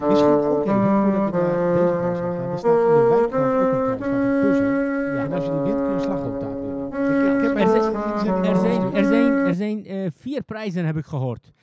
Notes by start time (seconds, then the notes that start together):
0.00 D3
0.66 G3
1.31 F3
2.62 A#3
3.31 C4
3.99 C#4
5.29 C#3
6.90 C#4
7.59 A3
7.92 G#3
8.26 F#3
8.91 C#4